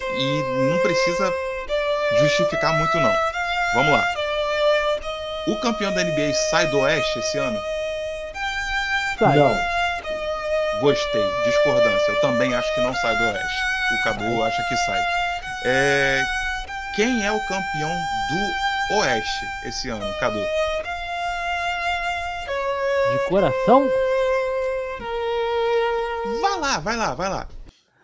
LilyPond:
\new Staff \with { instrumentName = "violin" } { \time 4/4 \tempo 4 = 72 c''2 d''4 e''4 | f''4 d''4 dis''2~ | dis''2 g''4 f''4 | dis''4 d''2 dis''8 f''8 |
fis''4 f''4. fis''4. | g''1 | dis''4 f''2 cis''4 | c''2 ais'2 | }